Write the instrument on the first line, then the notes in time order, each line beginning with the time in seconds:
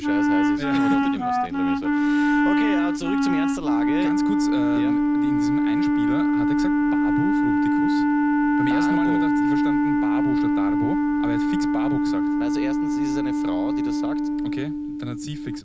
clarinet
0.00 D4
0.58 C#4
1.16 B3
1.49 C#4
1.80 D4
2.99 C#4
3.59 D4